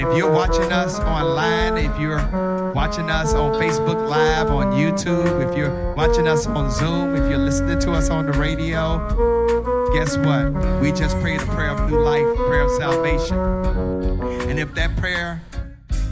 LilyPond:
\new Staff \with { instrumentName = "bassoon" } { \time 4/4 \tempo 4 = 131 e8 dis8 e8 fis8 gis8 e8 a4 | gis4 fis4 gis4 a4~ | a4 ais8 a8 g4 f4~ | f4 ais4 gis4 cis'4~ |
cis'2. gis4 | ais4 b4 cis'4 fis4~ | fis4 gis4 ais4 b4 | e4 fis4 fis,4 b,4 | }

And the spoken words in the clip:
If you're watching us online, if you're watching us on Facebook Live, on YouTube, if you're watching us on Zoom, if you're listening to us on the radio, guess what? We just prayed a prayer of new life, prayer of salvation. And if that prayer